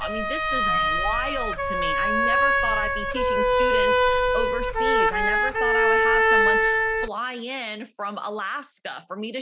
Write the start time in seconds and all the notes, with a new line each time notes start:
0.00 D#5
1.56 C#5
3.15 B4
4.74 A4
5.12 G#4
5.53 A4